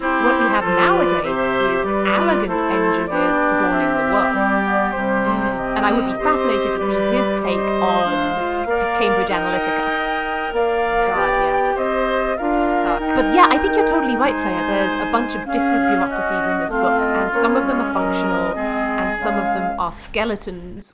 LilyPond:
<<
  \new Staff \with { instrumentName = "flute" } { \time 4/4 \tempo 4 = 97 c''4. d''8 e''4 d''4 | c''4 d''4 e''4 d''4 | c''4 dis''2 d''4 | dis''4 f''2 g''4~ |
g''4 f''4 g''4 dis''4 | f''4 g''2 gis''4~ | gis''4 f''4 dis''4 f''8 dis''8 | cis''4 dis''2 f''4 | }
  \new Staff \with { instrumentName = "oboe" } { \time 4/4 g'4 a'8 b'8 c''4 b'4 | a'4 g'2.~ | g'2 c''4 b'4 | c''2 d''4 dis''4~ |
dis''4 d''2 c''4 | ais'2. c''4~ | c''4 gis'4 fis'4 f'4~ | f'4 ais'4 gis'2 | }
  \new Staff \with { instrumentName = "clarinet" } { \time 4/4 e'4 f'4 g'4. f'8 | e'4 d'4. c'4 b8 | g4 c'4 g'2~ | g'4 d'8 f'8 ais'2~ |
ais'2 g'2 | f'4 dis'2.~ | dis'4 cis'2 c'4 | cis'2 c'4 gis4 | }
  \new Staff \with { instrumentName = "bassoon" } { \time 4/4 c'4 f4 c4 g4 | a4 b4 c'4 g4 | c2 c'4 g4~ | g4 gis4 ais4 dis'4~ |
dis'4 ais4 b4 c'4 | d'4 dis'4 dis4 gis4~ | gis4 cis'2 a4 | ais8 gis8 fis4 gis4 cis4 | }
>>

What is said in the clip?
What we have nowadays is arrogant engineers suborning the world. Mm. And I would be fascinated to see his take on Cambridge Analytica. Yes, God, yes. Fuck. But yeah, I think you're totally right, Freya. There's a bunch of different bureaucracies in this book, and some of them are functional, and some of them are skeletons.